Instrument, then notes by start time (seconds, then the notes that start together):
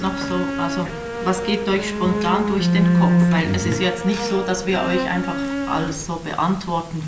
cello
0.00 C#4
0.88 A#3
1.76 G#3
2.57 F3
3.41 A#3
4.71 C4
5.10 C#4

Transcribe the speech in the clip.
noch so, also was geht euch spontan durch den Kopf? Weil es ist jetzt nicht so, dass wir euch einfach alles so beantworten.